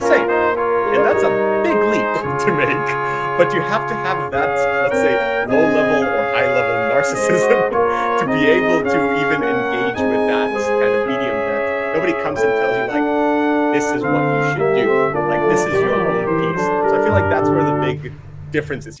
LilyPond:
<<
  \new Staff \with { instrumentName = "trumpet" } { \time 4/4 \tempo 4 = 107 ais'8 c''8 cis''2 c''4 | cis''2.~ cis''8. f''16~ | f''8. g''4 gis''4 f''4~ f''16~ | f''8. dis''4 cis''4 dis''4 f''16~ |
f''8. fis''4 gis''2 e''16~ | e''2 g''4 fis''4~ | fis''4 f''4 e''4 d''4~ | d''4 c''4 ais'4 a'4 | }
  \new Staff \with { instrumentName = "horn" } { \time 4/4 f'4 ais'2 gis'4~ | gis'2.~ gis'8. cis''16~ | cis''4.~ cis''16 dis''4 cis''4~ cis''16~ | cis''8. c''4 ais'4 gis'4~ gis'16~ |
gis'8. ais'4 gis'4 c''4 cis''16~ | cis''2. a'4~ | a'2 g'4 f'4 | ais'4. a'4 g'4 fis'8 | }
  \new Staff \with { instrumentName = "trombone" } { \time 4/4 cis'8 dis'8 f'4 dis'2 | f'2.~ f'8. gis'16~ | gis'8. ais'4 gis'2~ gis'16~ | gis'4~ gis'16 fis'8 f'4 dis'4 cis'16~ |
cis'4.~ cis'16 dis'4 gis'4~ gis'16~ | gis'2 e'4 d'4~ | d'4 c'4 ais8 c'8 d'4 | g'4. d'2~ d'8 | }
  \new Staff \with { instrumentName = "tuba" } { \time 4/4 ais4. gis8 g4 gis4 | cis2.~ cis8. cis'16~ | cis'8. c'8 ais8 c'4 cis'4~ cis'16~ | cis'8. gis4 ais4 c'4 cis'16~ |
cis'8. ais4 c'4 gis4 cis'16~ | cis'2 a4 d'4~ | d'4 d4 g8 a8 ais8 a8 | g8 f8 e8 fis8 g8 g,8 d4 | }
>>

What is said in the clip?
same and that's a big leap to make. But you have to have that, let's say, low level or high level narcissism to be able to even engage with that kind of medium that nobody comes and tells you, like, this is what you should do. Like, this uh-huh. is your own uh-huh. piece. So I feel like that's where the big difference is.